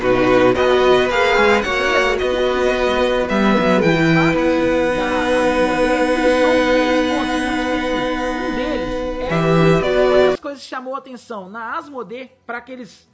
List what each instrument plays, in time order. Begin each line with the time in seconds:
0.00 cello B2, viola D#4, violin F#4 B4
0.53 cello B3, viola F#4, violin B4 D#5
1.10 cello A#3, viola G#4, violin F5
1.36 cello G#3
1.61 cello A#3, viola F#4, violin C#5 F#5
2.18 cello B3, violin B4 D#5
3.28 cello G3, viola B3, violin E5
3.59 cello F#3
3.81 cello E3, viola E4, violin G5
4.33 cello B3, violin F#5
4.90 viola D#4
9.29 cello E3, viola G4, violin E5
9.80 cello B3, viola F#4, violin D5